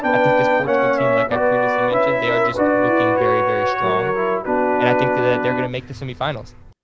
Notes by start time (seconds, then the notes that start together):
0.00 B3 D4 B4 G5
0.64 A#3 C#4 C#5 F#5
0.97 E5
1.29 B3 F#4 B4 D5
1.90 C#4 E4 E5
2.24 A#4
2.52 D4 F#4 B4 D5
2.87 E4
3.16 F#4 C#5
3.82 F#3 A#4
4.14 E4
4.44 B3 D4 F#4 B4